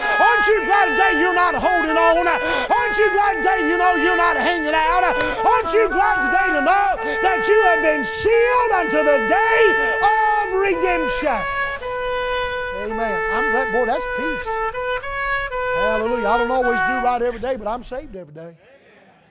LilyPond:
\new Staff \with { instrumentName = "oboe" } { \time 4/4 \tempo 4 = 112 gis'4 a'2 gis'8 a'8 | b'4 gis'4 a'2~ | a'4 b'4 a'8 e'8 fis'4~ | fis'4 a'2~ a'8 gis'8 |
a'1 | b'4 cis''4 b'2 | a'2 b'4 a'8 b'8 | cis''4 b'4 ais'4 fis'4 | }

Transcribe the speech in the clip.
Aren't you glad today you're not holding on? Aren't you glad today you know you're not hanging out? Aren't you glad today to know that you have been sealed unto the day of redemption? Amen. I'm glad, boy, that's peace. Hallelujah. I don't always do right every day, but I'm saved every day.